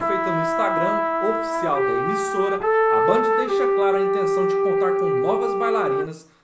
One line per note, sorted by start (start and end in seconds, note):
0.00 1.72 E4
1.73 2.60 G4
2.61 3.47 A4
3.47 6.06 G4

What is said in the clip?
feita no Instagram oficial da emissora, a Band deixa claro a intenção de contar com novas bailarinas